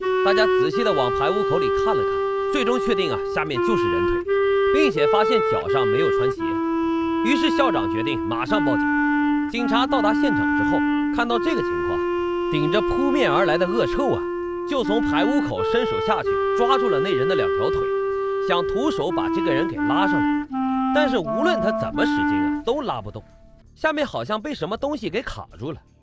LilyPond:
\new Staff \with { instrumentName = "clarinet" } { \time 4/4 \tempo 4 = 85 fis'4 g'2.~ | g'4 f'4 g'4 a'4 | g'4 e'2. | d'4. cis'8 d'2 |
f'1~ | f'4 d'4 a'4 g'4~ | g'2. e'4 | d'4 c'4 a4 d'4 | }